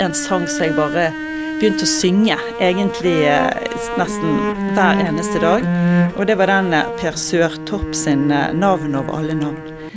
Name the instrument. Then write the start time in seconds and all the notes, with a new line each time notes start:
cello
0.00 D4
1.00 D#4
2.03 A#3
3.04 C4
3.52 A#3
4.06 G#3
4.55 G3
5.08 G#3
5.61 F3
6.10 A#3
7.13 D#3